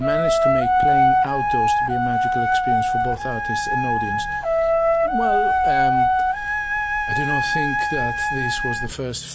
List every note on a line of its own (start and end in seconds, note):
0.00 0.60 E5
0.60 1.24 F#5
1.25 1.87 G#5
1.87 3.15 F#5
3.17 4.43 G#5
4.43 5.07 E5
5.07 6.32 F#5
6.32 8.88 G#5